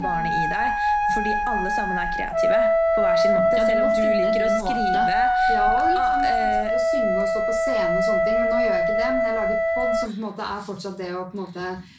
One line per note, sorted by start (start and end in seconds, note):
0.00 2.31 G#5
2.31 4.61 E5
4.61 6.63 F#5
6.63 10.06 E5